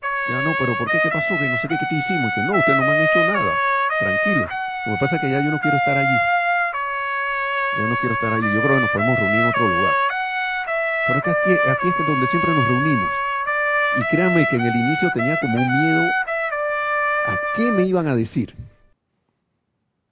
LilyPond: \new Staff \with { instrumentName = "trumpet" } { \time 4/4 \tempo 4 = 107 cis''4. dis''8 e''4 fis''4~ | fis''8 e''8 dis''4 cis''4 dis''4 | fis''2 f''2 | cis''2. d''4 |
e''4 cis''4 fis''4 e''4 | d''4 cis''2. | d''4 e''4 fis''4 e''8 fis''16 g''16 | fis''4 e''8 d''2~ d''8 | }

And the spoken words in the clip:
Que, ah, no, pero ¿por qué? ¿Qué pasó? Que no sé qué, qué te hicimos. Y que, no, ustedes no me han hecho nada, tranquilo. Lo que pasa es que ya yo no quiero estar allí. Yo no quiero estar allí. Yo creo que nos podemos reunir en otro lugar. Pero es que aquí, es donde siempre nos reunimos. Y créanme que en el inicio tenía como un miedo a qué me iban a decir.